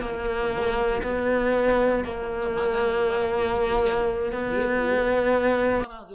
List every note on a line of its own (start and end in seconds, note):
0.00 1.02 A#3
1.03 2.04 B3
2.04 4.32 A#3
4.32 5.84 B3